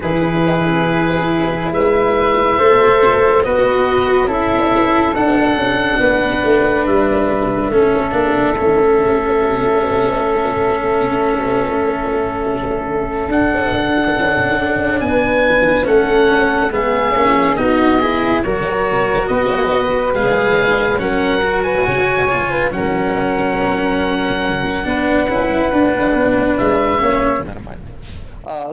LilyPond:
<<
  \new Staff \with { instrumentName = "oboe" } { \time 4/4 \tempo 4 = 70 b'2 e''2 | dis''4 e''4 fis''2 | e''1~ | e''2.~ e''8 fis''8~ |
fis''4. gis''4 fis''4 e''8~ | e''8 dis''4 cis''4 dis''4 f''8~ | f''8 fis''8. gis''4~ gis''16 fis''4.~ | fis''2. e''4 | }
  \new Staff \with { instrumentName = "flute" } { \time 4/4 gis'2 b'4 c''4 | b'4 a'2 b'4~ | b'4 a'2.~ | a'1~ |
a'4. b'4 a'4 gis'8~ | gis'8 fis'8 gis'8 ais'4 b'4.~ | b'8 ais'8. b'16 cis''8. b'16 ais'4.~ | ais'4 b'2~ b'8 cis''8 | }
  \new Staff \with { instrumentName = "cello" } { \time 4/4 e'2. a'4 | fis'4 e'4 d'2~ | d'4 cis'8 d'8 cis'2~ | cis'2.~ cis'8 d'8~ |
d'2~ d'8 cis'4 b8 | cis'8 dis'8 e'8 fis'2 gis'8~ | gis'8 cis'8 fis'4 f'8 cis'4.~ | cis'4 d'8 e'8 d'4. cis'8 | }
  \new Staff \with { instrumentName = "tuba" } { \time 4/4 e2 gis4 a4 | b4 cis'4 d'8 cis'8 b8 a8 | g4 a8 ais8 a2~ | a2.~ a8 d'8~ |
d'8 cis'4 b4 a4 gis8 | ais8 b4 fis4 b4 gis8~ | gis8 fis4 cis4 fis4.~ | fis4 b8 cis'8 d'8 b8 gis8 ais8 | }
>>